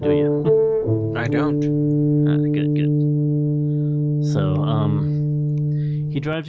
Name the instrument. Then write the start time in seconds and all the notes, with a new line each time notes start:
tuba
0.01 D3
0.43 A3
0.85 A2
1.24 D3